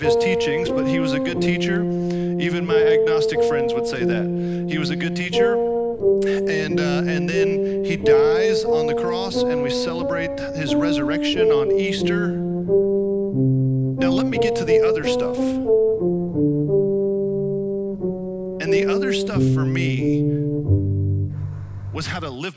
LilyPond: \new Staff \with { instrumentName = "tuba" } { \time 4/4 \tempo 4 = 90 ais4 c'4 f2 | a4 ais4 f2 | ais4 g4 f4 g4 | a4 ais4 b4 cis'4 |
d'4 a8 g8 f4 g4 | c4 c'8 ais8 a8 b8 c'8 a8 | f8 d8 g2 fis4 | g4 c4 d4 g,4 | }